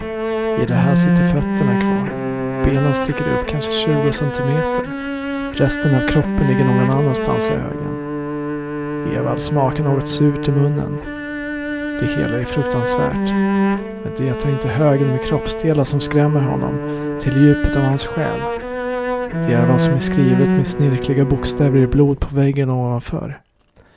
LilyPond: \new Staff \with { instrumentName = "cello" } { \time 4/4 \tempo 4 = 87 a4 f4 g4 c4 | c'8 b8 a4 b4 cis'4 | d'4 g4 a4 d4~ | d1 |
d'2 b4 g4 | a2. d4~ | d4 d'4 ais4 b4 | e4 fis4 b,2 | }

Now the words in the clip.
I det här sitter fötterna kvar. Benen sticker upp kanske 20 centimeter. Resten av kroppen ligger någon annanstans i högen. Evald smakar något surt i munnen. Det hela är fruktansvärt. Men det är inte högen med kroppsdelar som skrämmer honom till djupet av hans själ. Det är vad som är skrivet med snirkliga bokstäver i blod på väggen ovanför.